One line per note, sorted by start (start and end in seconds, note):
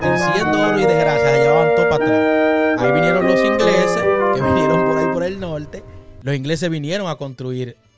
0.00 0.42 F3
0.00 0.20 D#4
0.00 0.18 C5
0.00 0.40 G#5
0.18 0.40 F4
0.18 0.38 D5
0.39 0.81 D#3
0.39 0.60 F#4
0.39 0.79 D#5
0.39 0.77 F#5
0.62 0.81 G#4
0.77 1.98 A#3
0.77 2.79 A#4
0.77 1.99 D5
0.77 1.97 F5
1.98 2.78 D#4
1.98 2.79 D#5
1.98 2.79 G5
2.78 3.18 B3
2.78 3.59 G4
2.78 3.20 D5
2.78 3.20 F5
3.20 3.60 C4
3.20 3.99 C5
3.20 3.59 D#5
3.59 4.00 F3
3.59 3.99 G#4
3.59 4.39 D5
3.99 4.41 G3
3.99 4.19 G4
3.99 4.39 B4
4.19 4.39 F4
4.39 5.22 C4
4.39 5.20 D#4
4.39 5.19 G4
4.39 5.20 C5